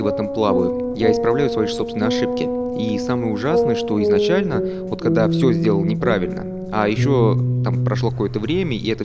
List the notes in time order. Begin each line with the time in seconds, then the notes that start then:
0.00 C#4
0.47 B3
1.01 A#3
2.00 B3
3.49 A#3
3.96 G#3
4.51 F#3
5.00 E3
6.02 F#3
6.96 B2